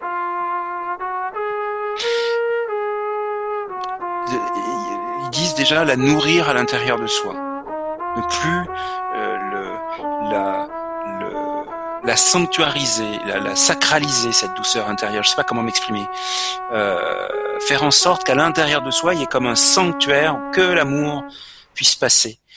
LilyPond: \new Staff \with { instrumentName = "trombone" } { \time 4/4 \tempo 4 = 90 f'4. fis'8 gis'4 ais'4 | gis'4. fis'8 f'2 | dis'4 gis'2 cis'8 dis'8 | f'4 fis'4. e'8 d'4 |
e'4 d'8 e'8 fis'4 e'4 | cis'4 fis'2.~ | fis'2 gis'4 fis'4 | e'4 cis'2. | }